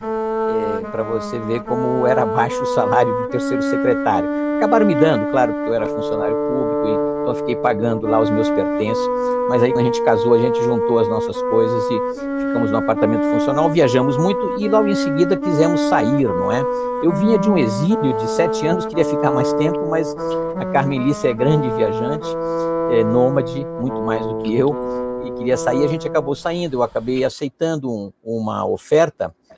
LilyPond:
\new Staff \with { instrumentName = "bassoon" } { \time 4/4 \tempo 4 = 73 a4 gis4 a4 b4 | cis'4 d'2 d4~ | d4.~ d16 d'4 b4 ais16~ | ais4.~ ais16 b4 cis'4 d'16~ |
d'8. b4 cis'4 d'4 b16~ | b8. g4 a4~ a16 d4~ | d8 e8 fis8 gis8 a4 e4~ | e4 a,4 b,4 e4 | }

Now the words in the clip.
é, para você ver como era baixo o salário do terceiro secretário. Acabaram me dando, claro, porque eu era funcionário público, então fiquei pagando lá os meus pertences, mas aí quando a gente casou, a gente juntou as nossas coisas e ficamos no apartamento funcional, viajamos muito e logo em seguida quisemos sair, não é? Eu vinha de um exílio de sete anos, queria ficar mais tempo, mas a Carmelice é grande viajante, é nômade, muito mais do que eu, e queria sair, a gente acabou saindo, eu acabei aceitando um, uma oferta